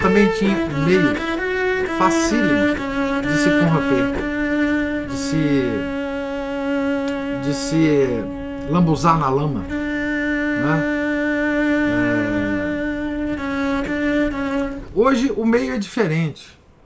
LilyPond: \new Staff \with { instrumentName = "cello" } { \time 4/4 \tempo 4 = 130 a'4 e'8 cis'8 d'8 e'8 fis'4 | e'4 d'4 cis'4 d'4 | cis'4 d'2 cis'4~ | cis'1~ |
cis'1~ | cis'4 d'2.~ | d'1~ | d'4 cis'4 d'4 cis'4 | }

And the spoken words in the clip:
também tinha meios facílimos de se corromper, de se de se lambuzar na lama, né? É... Hoje o meio é diferente,